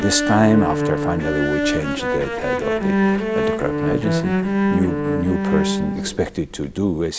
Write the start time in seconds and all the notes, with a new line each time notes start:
0.00 D4
0.39 D3
1.21 D4
1.82 C#4
1.99 B3
2.23 A#3
2.41 B3
2.61 A3
2.81 G3
3.19 A3
3.61 D3
4.04 E3
4.24 F#3
4.43 G3
4.85 D3
5.24 G3